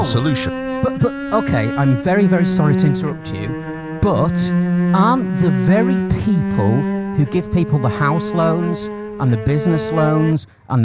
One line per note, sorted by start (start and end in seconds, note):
0.00 1.00 C4
1.00 2.04 C#4
2.04 3.07 F#3
3.09 4.13 D#3
4.13 5.14 F3
5.14 6.18 F#3
6.22 7.25 G3
7.25 9.30 G#3
9.30 10.33 A3